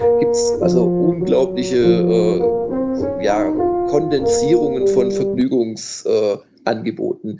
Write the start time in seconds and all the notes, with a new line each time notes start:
0.00 A#3
0.61 F3
1.19 F#3
1.82 F3
2.39 A#3
2.71 C4
3.01 C#4
3.27 D#4
3.58 F4
4.21 A#3
4.78 G3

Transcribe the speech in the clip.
gibt es also unglaubliche äh, ja, Kondensierungen von Vergnügungsangeboten.